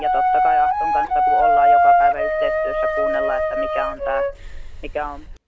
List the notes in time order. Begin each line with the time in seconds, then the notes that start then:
0.00 F#5
0.70 G#5
1.08 F#5
1.41 F5
2.15 D#5
3.98 C#5